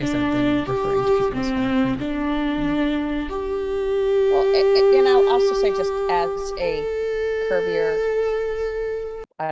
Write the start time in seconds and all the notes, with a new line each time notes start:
0.00 D4
0.66 G4
1.32 C4
1.99 D4
3.29 G4
6.61 A4